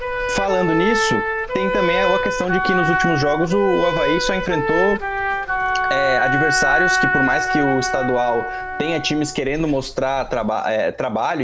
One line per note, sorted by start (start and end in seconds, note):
0.00 0.47 B4
0.47 1.47 A4
1.48 2.47 B4
2.47 3.47 F#4
3.49 4.49 B4
4.49 4.99 A4
5.00 5.46 G4
5.46 9.46 F#4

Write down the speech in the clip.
falando nisso, tem também a questão de que nos últimos jogos o, o Havaí só enfrentou é, adversários que, por mais que o estadual tenha times querendo mostrar traba é, trabalho